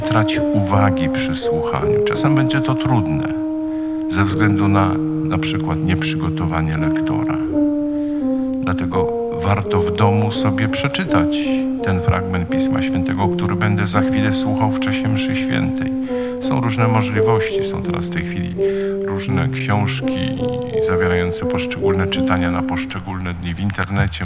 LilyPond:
\new Staff \with { instrumentName = "tuba" } { \time 4/4 \tempo 4 = 84 dis'8 d'8 c'4 ais8 gis8 dis'4~ | dis'2 dis2~ | dis4. dis'4 d'4 c'8~ | c'8 ais4 gis8 ais8 c'8 cis'8 d'8 |
c'8 ais4 c'4 f4 c'8~ | c'2~ c'8 b8 c'8 b8 | a8 g8 f4 g4 c4 | c'8 b8 a4 b8 g8 c'4 | }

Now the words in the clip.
trać uwagi przy słuchaniu. Czasem będzie to trudne ze względu na na przykład nieprzygotowanie lektora. Dlatego warto w domu sobie przeczytać ten fragment Pisma Świętego, który będę za chwilę słuchał w czasie mszy świętej. Są różne możliwości, są teraz w tej chwili różne książki zawierające poszczególne czytania na poszczególne dni. W internecie